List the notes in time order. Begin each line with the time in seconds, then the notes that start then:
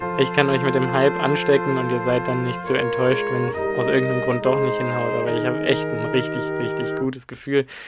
0.00 F3 F4 A4 C5
2.63 A#3 A#4 C#5
3.05 G#3
3.53 G3 D#4 D#5
4.40 G#3 G#4 C5
5.25 D#3 A#4
6.19 G4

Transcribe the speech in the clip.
ich kann euch mit dem Hype anstecken und ihr seid dann nicht so enttäuscht, wenn es aus irgendeinem Grund doch nicht hinhaut. Aber ich habe echt ein richtig, richtig gutes Gefühl